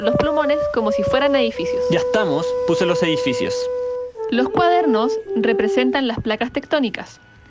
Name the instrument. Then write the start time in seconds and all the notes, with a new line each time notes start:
horn
0.00 D5
0.77 C#5
1.54 B4
4.15 A4
4.34 G4
4.50 A4
5.25 G4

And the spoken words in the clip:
los plumones como si fueran edificios. Ya estamos, puse los edificios. Los cuadernos representan las placas tectónicas.